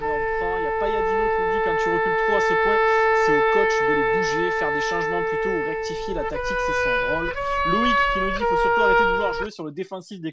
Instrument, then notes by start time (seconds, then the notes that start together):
oboe
0.00 A4
6.33 B4
7.34 C#5
8.40 A#4